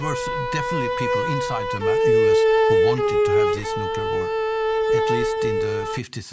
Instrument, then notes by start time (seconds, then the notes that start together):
violin
0.00 B4
1.79 A4
2.97 G#4
3.62 A4